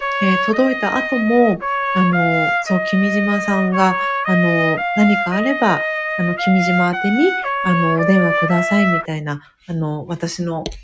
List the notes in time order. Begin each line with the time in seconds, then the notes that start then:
0.00 C#5
0.52 D#5
1.60 C#5
2.12 F5
2.65 D#5
3.72 C#5
4.24 D#5
4.77 F5
5.31 D#5
6.37 F5
6.92 F#5
7.43 C#5
7.97 D5
8.49 E5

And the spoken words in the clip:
えー、届いた後も、あの、そう、君島さんが、あの、何かあれば、あの、君島宛てに、あの、お電話くださいみたいな、あの、私の、